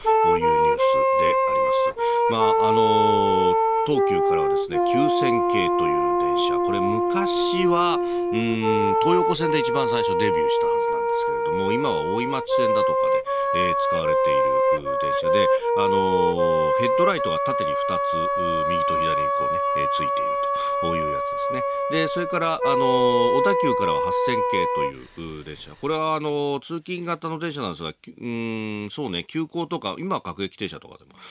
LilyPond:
\new Staff \with { instrumentName = "saxophone" } { \time 4/4 \tempo 4 = 77 a'8 ais'8 c''4. ais'8 a'4~ | a'4 g'4 f'2~ | f'2. a'4 | ais'1 |
c''4 cis''4 c''4 cis''8 c''8 | ais'4 c''4 cis''2~ | cis''1~ | cis''4 b'2. | }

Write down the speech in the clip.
というニュースであります。まあ、あのー 東急からはですね、9000系という電車。これ昔は、うん、東横線で一番最初デビューしたはずなんですけれども、今は大井町線だとかで、えー、使われている 電車で、あのー、ヘッドライトが縦に2つ、右と左にこうね、えー、ついているというやつですね。で、それから、あのー、小田急からは8000系という電車。これは、あの通勤型の電車なんですが、うん、そうね、急行とか、今は各駅停車とかでも、